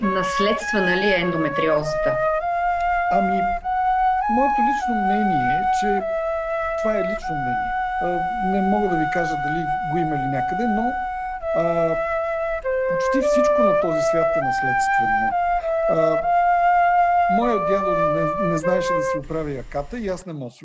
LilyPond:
\new Staff \with { instrumentName = "flute" } { \time 4/4 \tempo 4 = 100 cis''4 gis''4 cis''4 dis''4 | f''2 fis''4 gis''4 | fis''2 e''2 | fis''1~ |
fis''2. e''4~ | e''4 c''4 d''4 e''4 | g''4. f''8 e''4 f''4~ | f''4 d''2 c''4 | }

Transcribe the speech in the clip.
Наследствена ли е ендометриозата? Ами, моето лично мнение е, че това е лично мнение. Не мога да ви кажа дали го има ли някъде, но а, почти всичко на този свят е наследствено. А, моят дядо не, не знаеше да си оправя яката и аз не мога да си